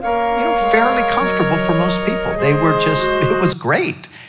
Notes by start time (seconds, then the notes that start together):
0.00 A#3 A#4 C#5 F5
0.60 G#3
1.20 F#3 D#5
2.35 G#3 G#4 C5
2.97 F#4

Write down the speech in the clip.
you know, fairly comfortable for most people. They were just, it was great.